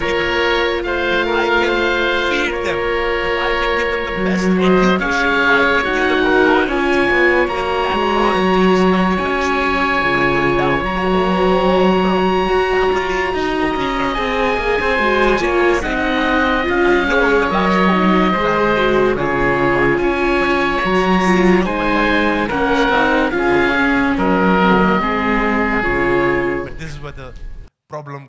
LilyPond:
<<
  \new Staff \with { instrumentName = "oboe" } { \time 4/4 \tempo 4 = 72 cis''4 f''2 cis''4~ | cis''4. dis''8 f''4 fis''4 | gis''4 ais''2 gis''4~ | gis''4 ais''2.~ |
ais''4 gis''2 fis''4 | f''4 dis''2 cis''4 | gis''4 ais''4 gis''4 fis''4 | f''4 dis''2 cis''4 | }
  \new Staff \with { instrumentName = "oboe" } { \time 4/4 ais'4 c''8 ais'8 c''4 ais'4~ | ais'4. c''8 cis''4. ais'8 | cis''1~ | cis''1 |
dis''4.~ dis''16 c''8. cis''8 dis''4~ | dis''8 cis''4. c''4 gis'4 | cis''2 c''4 ais'4 | gis'4 ais'4 gis'2 | }
  \new Staff \with { instrumentName = "viola" } { \time 4/4 f'1~ | f'4 fis'4 gis'4 fis'4 | f'4 fis'2. | f'4 fis'2.~ |
fis'4 gis'4 fis'8 f'8 dis'4 | f'8 gis'8 ais'8 dis'8 gis'8 fis'8 f'4~ | f'4 fis'8 f'8 dis'4 cis'8 dis'8 | f'8 cis'4 c'16 ais16 c'4 f'4 | }
  \new Staff \with { instrumentName = "cello" } { \time 4/4 ais4 a2 ais4~ | ais4 fis4 cis'4 dis'4 | cis'8 b8 ais8 gis8 fis4 cis'4 | cis4 fis2 fis'8 f'8 |
dis'8 cis'8 c'8 ais16 c'16 gis8 ais8 c'4 | cis'4 fis4 gis4 cis4 | cis'4 fis4 gis4 ais8 c'8 | cis'4 fis4 gis4 cis4 | }
>>